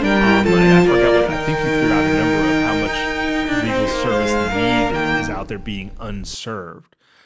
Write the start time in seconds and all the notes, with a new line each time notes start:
0.00 G3 D4 A#4 G5
0.24 E4
0.43 F3 F4 A4 A5
0.66 C5
0.84 A#3 A#4 D5
1.25 D#3 D#4 G5
2.86 D#4
3.47 D4
3.66 C4 C5
3.89 A#3
4.09 G#3 F5
4.49 A#3 D4 A#4
4.91 D#3 A#3 G5